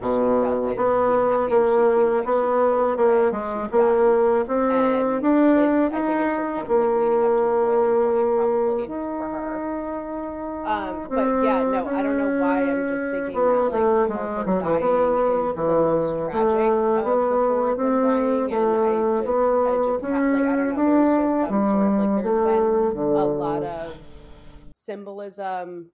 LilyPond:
\new Staff \with { instrumentName = "bassoon" } { \time 4/4 \tempo 4 = 81 b,4 b4 ais4 b4 | ais8 gis8 ais4 c'4 d'4 | dis'4 ais2. | dis'2. c'4 |
cis'2 b8 a8 gis8 fis16 e16 | b4 e4 a4 b4 | c'4 a4 b4 cis'4 | d'4 g4 a4 d4 | }